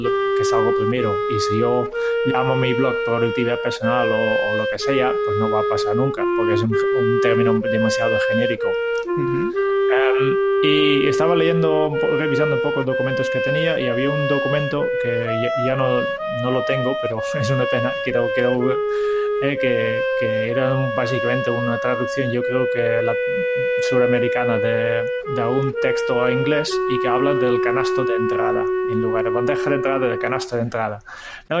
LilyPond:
\new Staff \with { instrumentName = "clarinet" } { \time 4/4 \tempo 4 = 63 g'4 gis'4 ais'2 | c''4 gis'4. f'8 g'4 | c''4 ais'8 f'8 g'2~ | g'8 ais'4 c''4 cis''4 b'8 |
e''8 cis''8 dis''4 cis''4 c''8 gis'8~ | gis'8 c''4 cis''2 b'8~ | b'2~ b'8 gis'8 ais'4 | fis'1 | }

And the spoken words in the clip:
que salga primero. Y si yo llamo mi blog productividad personal o, o, lo que sea, pues no va a pasar nunca, porque es un, un término demasiado genérico. Uh -huh. um, y estaba leyendo, revisando un poco documentos que tenía y había un documento que ya, no, no, lo tengo, pero es una pena. Quiero, quiero eh, que, que, era básicamente una traducción, yo creo que la suramericana de, de un texto a inglés y que habla del canasto de entrada en lugar de bandeja de entrada, de canasto de entrada. ¿no?